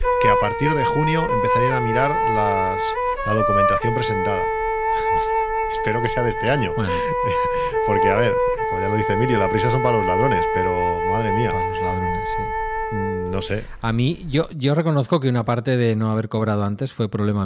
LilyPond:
\new Staff \with { instrumentName = "flute" } { \time 4/4 \tempo 4 = 142 b'4 ais'2 b'4 | a'2. b'8 cis''8 | d''4 a'2.~ | a'1~ |
a'16 b'2 a'4 b'8.~ | b'16 a'2.~ a'8.~ | a'1~ | a'1 | }